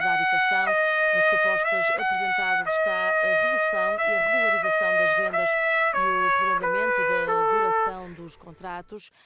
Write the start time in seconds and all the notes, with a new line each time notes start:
0.00 F#5
0.66 D#5
1.64 E5
1.98 F#5
2.66 D#5
3.97 E5
4.63 D#5
5.32 E5
5.93 C#5
6.62 B4
7.27 A4